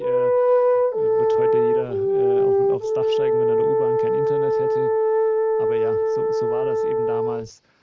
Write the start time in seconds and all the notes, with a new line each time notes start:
0.00 B4
0.92 A4
1.88 G4
2.80 A4